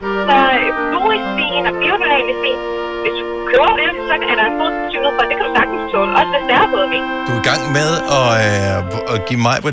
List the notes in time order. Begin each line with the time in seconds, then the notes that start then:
0.01 G3 G4 A#4 D5
0.24 F4 A4
0.46 C4 D#4 G4 D#5
0.74 A#3 D4
0.98 A3 C4 C5 F5
1.23 G3
1.46 F3 F4 A#4
1.71 A4 D#5
1.93 A#3 A#4 D5
3.90 A3 C5
4.16 A#4
4.42 D4 A4 F5
4.91 A#3 D5 G5
5.40 E4 C5
5.63 A3
5.90 G3 F4 A5
6.16 F3
6.35 C4 E4 G5
8.85 A4 E5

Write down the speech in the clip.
så økologisk vin og biodynamisk vin, hvis du køber det, så er der en stor sandsynlighed for, at det kan du sagtens tåle, også hvis det er rødvin. Du er i gang med at, øh, at give mig